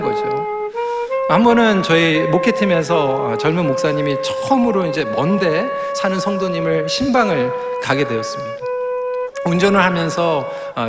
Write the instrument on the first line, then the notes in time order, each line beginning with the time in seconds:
saxophone
0.00 G#4
0.73 A#4
1.08 C5
1.46 C#5
2.12 C5
2.85 G#4
3.61 C5
5.00 C#5
7.14 B4
7.87 C#5
8.58 B4
9.32 C#5